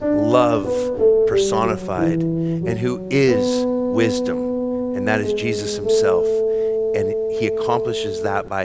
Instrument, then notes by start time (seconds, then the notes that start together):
tuba
0.01 D4
0.64 B3
0.98 A3
1.31 G3
1.62 F#3
1.97 E3
2.61 F#3
3.27 B3
5.21 G#3
5.83 A3